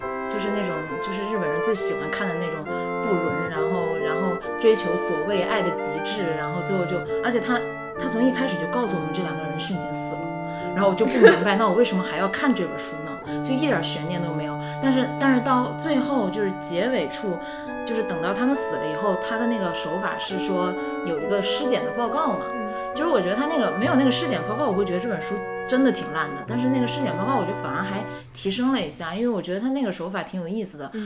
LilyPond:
<<
  \new Staff \with { instrumentName = "trumpet" } { \time 4/4 \tempo 4 = 68 c''4. d''8 e''4 f''4 | e''4 d''4 e''8 f''16 g''16 f''4 | e''4 d''4 g''4 f''4~ | f''4 e''2 fis''4~ |
fis''1 | gis''4 a''2 fis''4 | e''8 d''8 cis''4 d''2 | cis''2 b'2 | }
  \new Staff \with { instrumentName = "horn" } { \time 4/4 g'4 a'4 ais'4 a'4 | g'4 f'4 ais'4 a'4~ | a'2 ais'4 a'4~ | a'1~ |
a'1 | b'4 cis''2 a'4 | b'4 cis''4. ais'8 b'4 | ais'2 fis'2 | }
  \new Staff \with { instrumentName = "trombone" } { \time 4/4 e'4 f'4 g'4 c'4 | ais8 c'8 d'2. | cis'4 d'4 cis'4 d'4~ | d'2 cis'4 d'4~ |
d'1~ | d'4 e'2 d'8 cis'8 | b4 fis'2.~ | fis'2 d'2 | }
  \new Staff \with { instrumentName = "tuba" } { \time 4/4 c'8 b8 a4 g4 f4 | g8 a8 ais8 a8 g4 d4 | a4 f4 e4 d8 e8 | f8 g8 a2 d4~ |
d2 d'4 cis'4 | b4 a2 d'4 | gis4 ais4 b4 b,4 | fis2 b,2 | }
>>